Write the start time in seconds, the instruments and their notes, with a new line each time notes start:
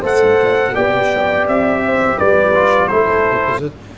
0.00 tuba A3, trombone A4, horn C5, trumpet F#5
0.74 tuba B3, trombone G4, horn D5, trumpet G5
1.47 tuba C4, trumpet E5
1.85 horn C5
2.16 tuba G3, horn B4, trumpet D5
2.54 trombone F4
2.87 tuba A3, trombone E4, horn A4, trumpet C5